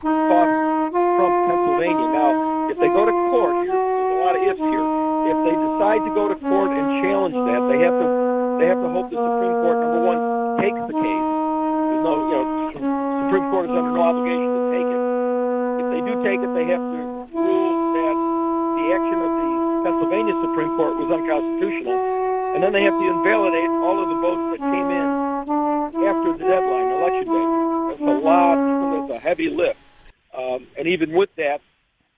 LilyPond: \new Staff \with { instrumentName = "saxophone" } { \time 4/4 \tempo 4 = 66 dis'4 f'4 dis'4 f'4 | fis'4 dis'2 cis'4 | b2 ais2 | dis'2 cis'4 b4~ |
b2. e'4~ | e'1 | fis'4 e'2 cis'4 | d'8 e'8 fis'4 e'8. d'16 cis'4 | }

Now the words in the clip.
cost Trump Pennsylvania. Now, if they go to court, here's there's a lot of ifs here. If they decide to go to court and challenge that, they have to they have to hope the Supreme Court number one takes the case. There's no you know Supreme Court is under no obligation to take it. If they do take it, they have to rule that the action of the Pennsylvania Supreme Court was unconstitutional, and then they have to invalidate all of the votes that came in after the deadline, election day. That's a lot. That's a heavy lift. Um, and even with that,